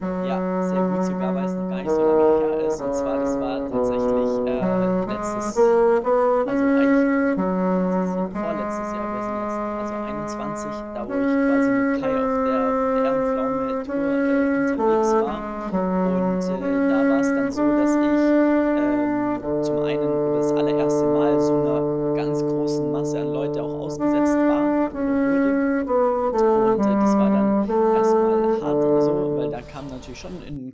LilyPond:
\new Staff \with { instrumentName = "bassoon" } { \time 4/4 \tempo 4 = 65 fis2 dis4 cis4 | b,4 fis8 gis8 ais8 b8 cis'4 | fis4 gis2. | cis'4 c'2 cis'4 |
a8 gis8 fis4 cis'4 d'4~ | d'4 d2.~ | d2 d'4 cis'4 | b8 a8 g4 a4 d4 | }